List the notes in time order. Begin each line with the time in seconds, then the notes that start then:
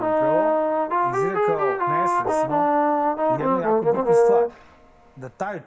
0.00 D#4
0.90 F4
1.12 G4
1.34 G#4
1.58 G4
1.80 F4
2.27 D#4
2.49 D4
3.17 D#4
3.41 C4
3.62 A3
3.82 A#3
3.94 C4
4.04 A#3